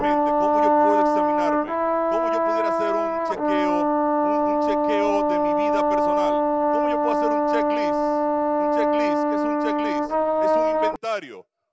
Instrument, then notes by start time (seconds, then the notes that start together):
trombone
0.00 D4
1.67 E4
3.37 D4
10.09 D#4